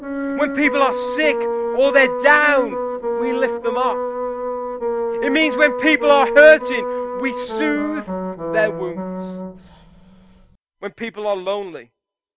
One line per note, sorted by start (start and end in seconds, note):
0.00 0.59 C#4
0.62 1.20 B3
1.20 1.80 A#3
1.81 2.40 B3
2.40 2.68 C#4
2.68 2.98 B3
3.01 3.60 A#3
3.61 4.79 B3
4.79 5.38 A#3
5.38 5.98 B3
5.98 6.57 A#3
6.57 7.46 B3
7.47 7.74 A3
7.74 8.04 G#3
8.06 8.36 F#3
8.36 8.94 E3
8.94 9.53 F#3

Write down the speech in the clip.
When people are sick or they're down, we lift them up. It means when people are hurting, we soothe their wounds. When people are lonely,